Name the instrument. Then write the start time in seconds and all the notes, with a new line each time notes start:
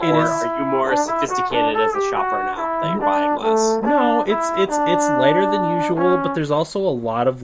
trombone
0.00 E4
0.89 D4
1.07 E4
1.29 F#4
1.52 D4
1.74 A4
1.94 G4
2.16 F#4
2.56 E4
3.00 D4
3.40 A3
3.84 D4
4.28 E4
4.68 D4
5.97 C#4